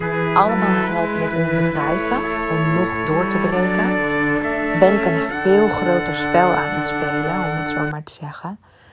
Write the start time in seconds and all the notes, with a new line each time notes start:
0.00 E3 E4 G#4 B4
0.45 F#3 A4
0.87 G#3 B4
1.31 E3
1.76 A3 C#5
2.22 A4
2.65 A2
3.09 G3
3.51 F#3 D4 D5
3.98 D3
4.41 A3 E5
4.85 C#4
5.28 D3 D4 F#5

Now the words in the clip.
allemaal help met hun bedrijven om nog door te breken ben ik een veel groter spel aan het spelen, om het zo maar te zeggen.